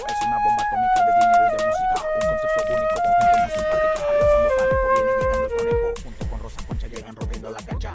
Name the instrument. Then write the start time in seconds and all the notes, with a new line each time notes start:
flute
0.00 G#5
0.74 F#5
0.99 F5
1.49 D#5
1.73 F#5
2.00 D#5
2.96 F5
3.48 D#5
3.99 D5
4.49 C5
5.48 A#4